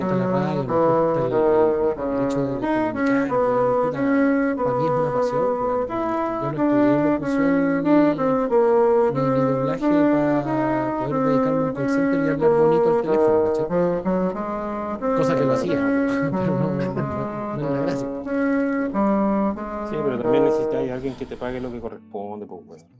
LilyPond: \new Staff \with { instrumentName = "bassoon" } { \time 4/4 \tempo 4 = 92 fis4 e4 dis4 cis4 | dis'8 cis'8 b4 cis'4 b4~ | b4 e'4 d'4 cis'4 | d'8 c'8 ais4 c'4 d'4 |
dis'4 c'4 cis'4 ais4 | dis4 f8 fis8 gis4 c'4 | cis'4 fis4 gis4 cis4 | cis'4 g4 gis4 dis4 | }